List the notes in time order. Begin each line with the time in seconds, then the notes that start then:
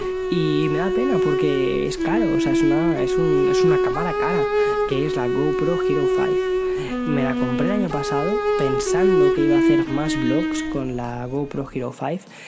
0.00 F#4
1.97 E4
2.95 F#4
3.93 G#4
4.90 F#4
6.88 B3
7.89 G#4
8.85 F#4
9.36 E4
9.86 D#4